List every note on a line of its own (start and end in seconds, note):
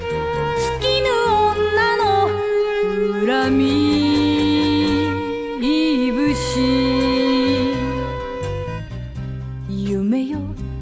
0.00 0.79 A#4
0.79 3.99 G#4
4.00 5.60 A#4
5.61 8.80 B4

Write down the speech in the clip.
尽きぬ女の恨みいぶし。夢よ